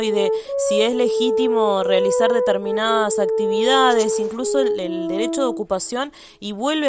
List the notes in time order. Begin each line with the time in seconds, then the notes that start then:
0.00 A4
0.45 C#5
0.90 A4
1.76 B4
2.61 A4
2.85 G#4
3.05 A4
4.39 G#4
4.79 E4